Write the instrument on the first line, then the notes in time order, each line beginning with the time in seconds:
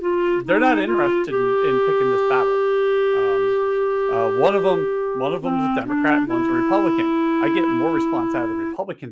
clarinet
0.00 F4
0.44 D#4
0.84 F4
1.28 G4
5.41 C4
5.85 D4
6.26 E4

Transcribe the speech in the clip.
they're not interested in, in picking this battle. Um, uh, one of them, one of them's a Democrat and one's a Republican. I get more response out of the Republican